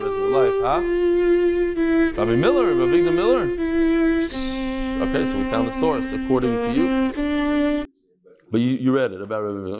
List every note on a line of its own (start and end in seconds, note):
0.00 0.71 G4
0.72 1.76 F4
1.76 2.11 E4
2.15 3.57 F4
3.57 4.29 E4
4.31 6.42 C4
6.42 6.75 A#3
6.75 7.10 C4
7.16 7.85 D4